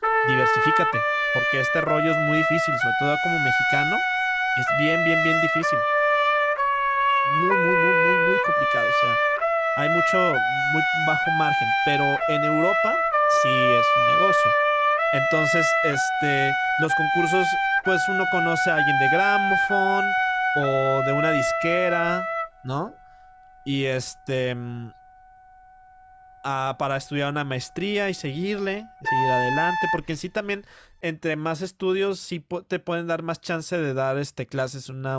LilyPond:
\new Staff \with { instrumentName = "trumpet" } { \time 4/4 \tempo 4 = 64 a'4 d''4 e''4 fis''4~ | fis''4 e''4 d''4 cis''4 | b'4 d''4 e''4 fis''4 | g''4 e''4 d''2 |
e''4 fis''4 g''4 fis''4 | g''4 fis''4 e''2 | fis''1~ | fis''2. a''4 | }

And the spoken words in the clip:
diversifícate, porque este rollo es muy difícil, sobre todo como mexicano, es bien, bien, bien difícil muy, muy, muy, muy, muy complicado. O sea, hay mucho, muy bajo margen, pero en Europa sí es un negocio. Entonces, este, los concursos, pues uno conoce a alguien de Gramophone o de una disquera, ¿no? Y este, mm, para estudiar una maestría y seguirle, seguir adelante, porque en sí también, entre más estudios, sí te pueden dar más chance de dar este, clases en una